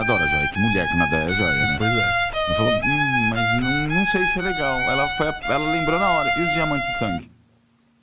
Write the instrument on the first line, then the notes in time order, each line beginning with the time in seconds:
violin
0.00 G5
0.54 G#5
1.27 F#5
1.80 F5
2.33 D#5
2.81 G#5
3.35 F5
3.61 F#5
3.89 G#5
4.38 F#5
5.42 F5